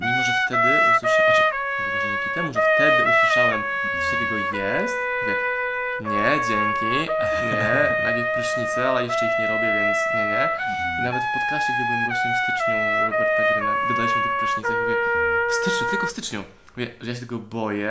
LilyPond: \new Staff \with { instrumentName = "trumpet" } { \time 4/4 \tempo 4 = 119 fis''4 e''4 dis''4 cis''4~ | cis''4 dis''4 e''8 dis''8 cis''4~ | cis''4 b'2. | cis''2 dis''2~ |
dis''2 e''2~ | e''4 fis''4 gis''2 | fis''4 e''4 dis''4 cis''4~ | cis''4 ais'2. | }